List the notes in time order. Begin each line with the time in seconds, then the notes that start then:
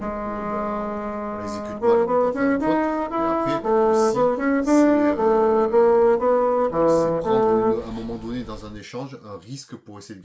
0.00 G#3
1.80 A#3
2.06 B3
2.33 C#4
2.59 D#4
3.10 E4
3.63 A3
4.13 B3
4.37 C#4
4.65 D4
5.16 A3
5.71 A#3
6.18 B3
6.71 E3
7.23 A3